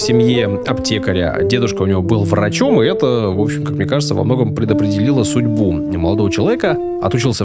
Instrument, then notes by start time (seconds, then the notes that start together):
tuba
0.00 A3
0.32 B3
0.67 C4
1.35 G3
2.01 E3
2.65 A3
3.31 D3
4.66 D4
5.97 E4
6.65 F4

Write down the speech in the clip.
семье аптекаря. Дедушка у него был врачом, и это, в общем, как мне кажется, во многом предопределило судьбу молодого человека. Отучился